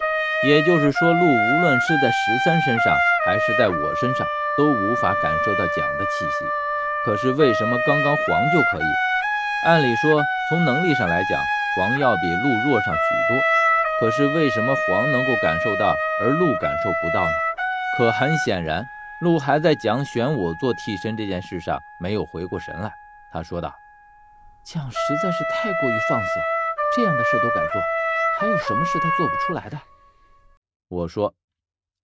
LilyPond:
\new Staff \with { instrumentName = "trumpet" } { \time 4/4 \tempo 4 = 65 dis''4 f''4 g''4 f''8 dis''8 | d''1 | dis''4 f''8 fis''8 gis''4 fis''4 | gis''4 fis''4 e''4 dis''4~ |
dis''2 e''4 fis''4 | gis''1~ | gis''2. e''4~ | e''4 d''4 e''8. d''16 cis''4 | }